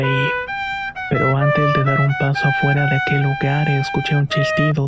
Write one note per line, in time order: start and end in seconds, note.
0.02 0.47 B4
0.47 0.93 G5
0.95 1.13 F#5
1.13 1.36 E5
1.39 1.85 D5
1.85 2.08 E5
2.08 2.31 F#5
2.34 2.76 G5
2.76 3.20 F#5
3.20 4.24 G5
4.29 4.72 D#5